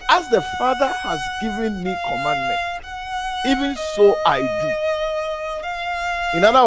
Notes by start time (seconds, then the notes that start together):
0.00 F#5
1.85 F5
2.83 F#5
3.75 D#5
5.62 F5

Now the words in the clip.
As the Father has given me commandment, even so I do. In other